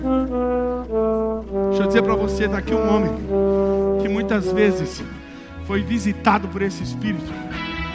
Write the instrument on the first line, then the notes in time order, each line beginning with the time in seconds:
saxophone
0.00 C4
0.27 B3
0.85 A3
1.43 G3
2.63 A3
3.20 G3
4.35 F#3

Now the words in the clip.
Deixa eu dizer para você, está aqui um homem que muitas vezes foi visitado por esse espírito